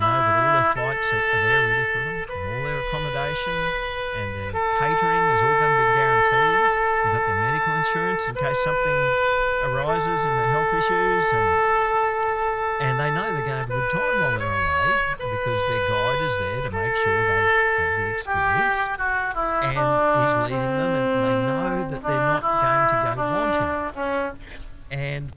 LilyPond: \new Staff \with { instrumentName = "oboe" } { \time 4/4 \tempo 4 = 79 e'4 a'2 b'4~ | b'2 a'2~ | a'2. b'4~ | b'4 a'2.~ |
a'2 b'4 cis''4 | b'2 a'2 | g'4 fis'8 e'8 d'4 c'4~ | c'4 d'8 e'4 d'4 cis'8 | }